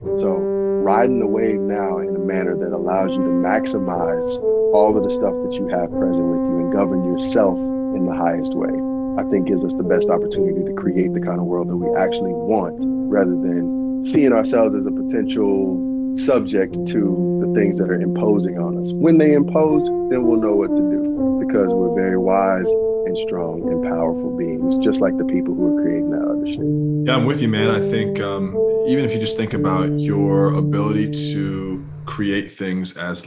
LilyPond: \new Staff \with { instrumentName = "tuba" } { \time 4/4 \tempo 4 = 61 g2. c'4 | b8 a8 b4 c'2~ | c'2 gis8 g8 f4 | ais4 c'2.~ |
c'4 f2. | f'8 e'8 d'8 c'8 ais4 a4 | b4 c'4 d'4 d4 | g4 a4 d2 | }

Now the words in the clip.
So riding the wave now in a manner that allows you to maximize all of the stuff that you have present with you and govern yourself in the highest way. I think gives us the best opportunity to create the kind of world that we actually want rather than seeing ourselves as a potential subject to the things that are imposing on us. When they impose, then we'll know what to do because we're very wise and strong and powerful beings, just like the people who are creating that other shit. Yeah, I'm with you, man. I think um, even if you just think about your ability to create things as